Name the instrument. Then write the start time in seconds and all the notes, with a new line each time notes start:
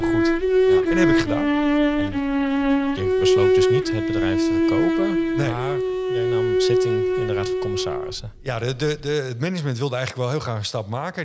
viola
0.00 E4
0.40 F#4
0.85 E4
1.25 D4
2.12 C#4
2.96 F#4
3.83 E4
5.56 F#4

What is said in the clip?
goed. ja. En dat heb ik gedaan. En je besloot dus niet het bedrijf te verkopen, Nee. maar jij nam zitting in de Raad van Commissarissen. Ja, de, de, de, het management wilde eigenlijk wel heel graag een stap maken.